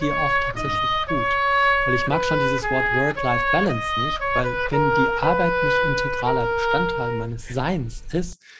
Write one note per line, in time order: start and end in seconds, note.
0.00 0.52 C#5
0.55 1.07 D#5
1.07 2.10 C#5
2.10 2.61 B4
2.61 3.14 G#4
3.15 3.68 C#5
3.68 4.19 D#5
4.19 4.43 C#5
4.43 4.69 B4
4.71 5.22 A#4
5.22 6.25 B4
6.25 7.29 A#4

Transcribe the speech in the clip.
dir auch tatsächlich ja. gut? Weil ich mag schon dieses Wort Work-Life-Balance nicht, weil wenn die Arbeit nicht integraler Bestandteil meines Seins ist,